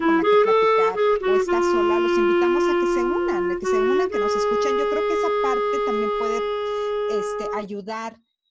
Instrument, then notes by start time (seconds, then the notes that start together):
clarinet
0.00 E4
0.23 G#4
0.45 A4
0.94 G#4
1.20 F#4
1.45 F4
3.61 F#4
4.09 G#4